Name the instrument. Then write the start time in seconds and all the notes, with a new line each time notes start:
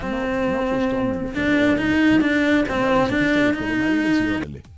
cello
0.01 C4
1.34 D4
1.77 D#4
2.20 D4
2.68 C4
3.09 D4
3.54 D#4